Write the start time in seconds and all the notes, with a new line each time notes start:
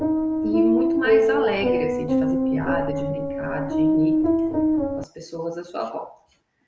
0.00 D#4
0.52 E4
1.04 A3
1.62 B3
2.08 C4
2.66 C#4
3.70 D#4
4.24 E4
4.53 D#4
4.77 C#4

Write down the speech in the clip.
e muito mais alegre assim de fazer piada, de brincar, de rir com as pessoas à sua volta.